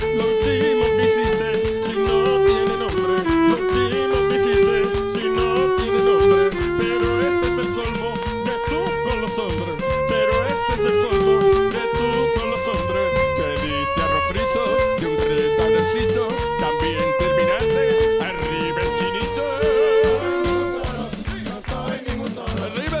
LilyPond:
\new Staff \with { instrumentName = "violin" } { \time 4/4 \tempo 4 = 92 a'2. g'4~ | g'8 fis'8 e'8 fis'8 g'2 | fis'4 g'4 f'2 | ais'2. c''4 |
ais'8 gis'8 g'4 ais'4 c''4~ | c''4 cis''4 c''4 a'4~ | a'4 ais'4 c''4 a'4 | ais'2 a'4 f'4 | }